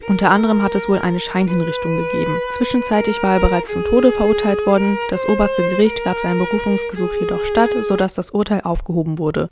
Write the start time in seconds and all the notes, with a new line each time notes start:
0.01 A#4
1.46 B4
2.92 A#4
3.67 G#4
4.75 A#4
5.12 C5
5.82 A#4
6.95 G#4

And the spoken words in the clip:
Unter anderem hat es wohl eine Scheinhinrichtung gegeben. Zwischenzeitlich war er bereits zum Tode verurteilt worden. Das oberste Gericht gab seinem Berufungsgesuch jedoch statt, sodass das Urteil aufgehoben wurde.